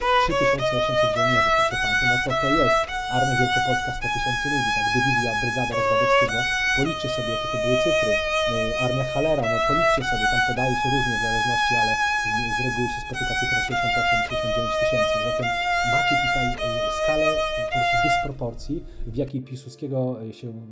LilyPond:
\new Staff \with { instrumentName = "violin" } { \time 4/4 \tempo 4 = 105 b'8 cis''8 dis''4 e''4 fis''4 | e''4 fis''2 gis''4~ | gis''2 cis''4 fis''4 | dis''1~ |
dis''8 e''4 fis''4 gis''4.~ | gis''2. fis''4 | f''4 dis''2 f''4~ | f''4 dis''2 f''4 | }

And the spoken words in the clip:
3800 żołnierzy, proszę Państwa. No co to jest? Armia Wielkopolska 100 tysięcy ludzi, tak? Dywizja, brygada Rozwadowskiego. Policzcie sobie, jakie to były cyfry e, armia Halera, no policzcie sobie, tam podaje się różnie w zależności, ale z, z reguły się spotyka cyfra 68-69 tysięcy. Zatem macie tutaj y, skalę y, po prostu dysproporcji, w jakiej Piłsudskiego y, się